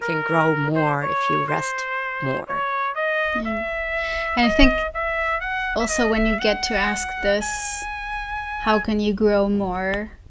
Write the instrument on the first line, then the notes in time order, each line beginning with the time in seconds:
trumpet
0.00 A#4
0.74 C5
1.01 C#5
1.48 C5
2.47 C#5
2.94 D#5
3.44 E5
4.42 D#5
4.93 E5
5.40 F#5
5.79 E5
5.88 D#5
6.14 E5
6.39 F#5
7.39 G#5